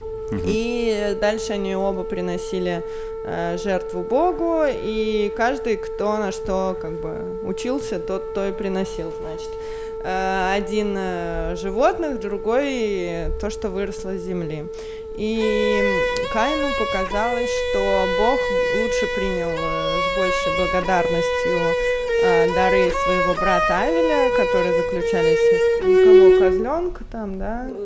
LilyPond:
\new Staff \with { instrumentName = "viola" } { \time 4/4 \tempo 4 = 72 a'1~ | a'1~ | a'1~ | a'1~ |
a'2~ a'8 b'4 cis''8~ | cis''8 b'2. cis''8~ | cis''4 b'4. ais'8 b'8 cis''8 | dis''8 b'4. ais'4 fis'4 | }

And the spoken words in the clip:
Мгм. И дальше они оба приносили жертву Богу, и каждый, кто на что как бы учился, тот то и приносил, значит. Один животных, другой то, что выросло с земли. И Каину показалось, что Бог лучше принял э, с большей благодарностью э, дары своего брата Авеля, которые заключались в кого? Козленка там, да?